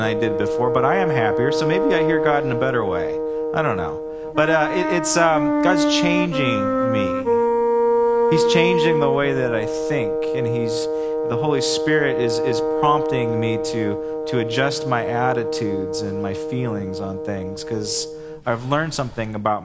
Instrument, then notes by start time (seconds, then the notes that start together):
bassoon
0.00 D#3
4.34 D#4
5.30 D4
6.30 C4
7.24 A#3
9.21 D#3